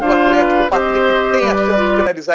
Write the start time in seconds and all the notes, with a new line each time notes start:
0.00 D4 F4 C5 F5
0.37 B4
0.69 C4 G4 C5 D#5
1.40 G3 B4 D5
1.75 F4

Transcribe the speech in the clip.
do Atlético, o Patrick tem a chance de finalizar,